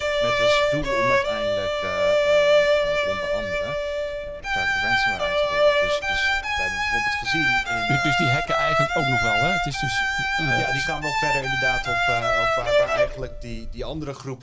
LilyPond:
\new Staff \with { instrumentName = "violin" } { \time 4/4 \tempo 4 = 147 d''2 cis''4 d''4~ | d''1~ | d''2~ d''8. g''4~ g''16~ | g''8. d''2 g''4 gis''16~ |
gis''4.~ gis''16 g''4 f''4~ f''16~ | f''8. e''4 f''2 g''16~ | g''2. a''4 | g''4 f''4 e''4 d''8 e''16 d''16 | }